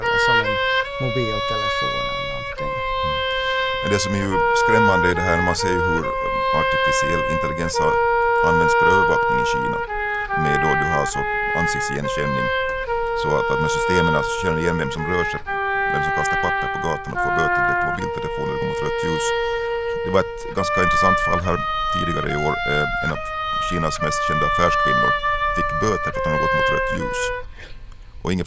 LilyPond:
\new Staff \with { instrumentName = "oboe" } { \time 4/4 \tempo 4 = 70 ais'8 c''8 cis''2 c''4~ | c''4 ais'4 gis'8 ais'8 c''4~ | c''4 ais'2~ ais'8 gis'8 | g'4 gis'4 c''4 ais'4~ |
ais'4. gis'8 g'2 | f'4 ais'2. | d''4 dis''4 f''4 dis''4 | d''2~ d''8 c''4 b'8 | }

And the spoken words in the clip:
eller som en mobiltelefon eller någonting. Mm. Men det som är ju skrämmande i det här, man ser ju hur um, artificiell intelligens har använts för övervakning i Kina. Med då du har så ansiktsigenkänning. Så att, att med systemen alltså, känner igen vem som rör sig, vem som kastar papper på gatan och får böter direkt på mobiltelefonen, eller går mot rött ljus. Det var ett ganska intressant fall här tidigare i år. Eh, en av Kinas mest kända affärskvinnor fick böter för att hon hade gått mot rött ljus. Och ingen